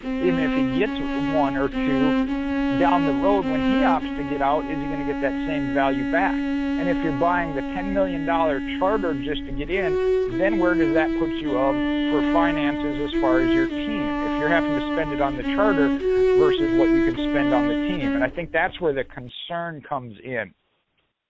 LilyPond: \new Staff \with { instrumentName = "viola" } { \time 4/4 \tempo 4 = 105 c'4. cis'4. c'4 | cis'2 c'4 cis'4~ | cis'1~ | cis'1~ |
cis'4 fis'4 e'2 | d'2. e'4 | d'2. cis'4 | fis'4 e'4 d'4. cis'8 | }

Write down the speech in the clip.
even if he gets one or two down the road when he opts to get out, is he going to get that same value back? And if you're buying the $10 million charter just to get in, then where does that put you of for finances as far as your team? If you're having to spend it on the charter versus what you can spend on the team. And I think that's where the concern comes in.